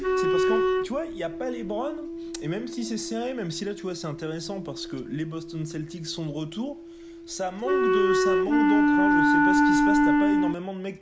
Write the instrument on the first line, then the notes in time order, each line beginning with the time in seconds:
clarinet
0.00 F#4
0.84 E4
7.64 F#4
8.46 D4